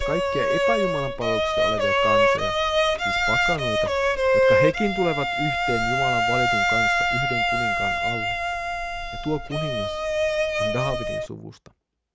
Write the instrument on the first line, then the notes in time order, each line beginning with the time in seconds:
violin
0.00 C#5
1.21 D#5
1.79 C#5
2.38 D#5
2.98 F5
3.58 D#5
3.87 C#5
4.16 C5
4.73 F5
9.51 D#5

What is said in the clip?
kaikkia epäjumalan palveluksessa olevia kansoja, siis pakanoita, jotka hekin tulevat yhteen Jumalan valitun kanssa yhden kuninkaan alle. Ja tuo kuningas on Daavidin suvusta.